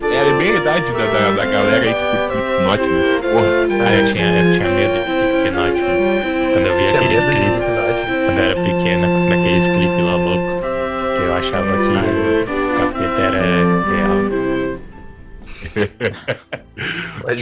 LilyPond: <<
  \new Staff \with { instrumentName = "oboe" } { \time 4/4 \tempo 4 = 130 d''2 e''4 f''4 | g''4 e''4 c''4 f''4 | g''4 gis''4 g''2 | f''8 g''2 a''4.~ |
a''8 g''2 a''4.~ | a''2. e''4~ | e''4 d''4 c''4 d''4 | e''4 d''2 c''4 | }
  \new Staff \with { instrumentName = "horn" } { \time 4/4 a'4 ais'2 c''4 | d''4 c''4 g'4 c''4 | ais'4 gis'4 cis''4 c''4 | gis'8 cis''4 c''2 d''8~ |
d''4. c''2~ c''8~ | c''1~ | c''4 b'4 a'4 g'8 f'8 | e'4 a'4 g'2 | }
  \new Staff \with { instrumentName = "viola" } { \time 4/4 f'2 g'4 c'4 | g'2 e'4 f'4~ | f'8 e'8 f'2 e'4 | f'4. e'4 f'4.~ |
f'4. e'4 f'4.~ | f'2. g'4~ | g'4. f'8 e'4 d'4 | c'2 b4 e'4 | }
  \new Staff \with { instrumentName = "cello" } { \time 4/4 d'8 c'8 ais4 a8 g8 a4 | b4 c'4. ais8 a4 | g4 f4 c'8 ais8 c'8 cis'8~ | cis'8 c'8 g8 c'4 f'8 e'8 d'8 |
c'8 ais4 c'4 f4.~ | f2. c'4~ | c'4 g4 a4 b4 | c'4 f4 g4 c4 | }
>>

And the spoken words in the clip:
é bem a idade da, da, da galera aí que curte Slipknot, né? Porra. Cara, Ah, eu tinha, eu tinha medo de Slipknot. Quando eu via tinha aqueles clipes, quando eu era pequena, quando aqueles clipes lá louco. Porque eu achava que Ah, é o capeta era real. Pode